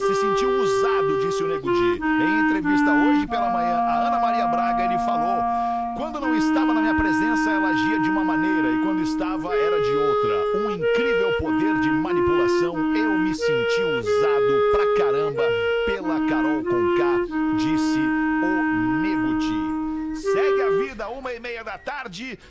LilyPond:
\new Staff \with { instrumentName = "clarinet" } { \time 4/4 \tempo 4 = 92 g'2~ g'8 f'8 dis'4 | d'4 ais2.~ | ais4. dis'2~ dis'8~ | dis'2~ dis'8 gis'4.~ |
gis'8 ais'4 dis'4 f'4 dis'8~ | dis'8 ais'4 gis'2 ais'8~ | ais'8 dis'4 f'4 dis'4.~ | dis'2. g'4 | }